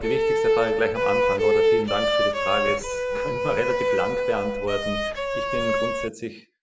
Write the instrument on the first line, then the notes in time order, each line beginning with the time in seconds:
violin
0.01 A4
0.94 B4
1.38 A4
1.87 D5
2.33 C#5
2.83 B4
4.67 D#5
5.15 C#5